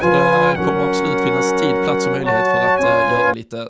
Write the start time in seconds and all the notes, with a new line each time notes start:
0.00 F3 F4 B4 G#5
0.55 F#3 C#4 A#4 F#5
2.22 F#4 C#5 A5
2.77 C#4 F4 G#5
3.07 B4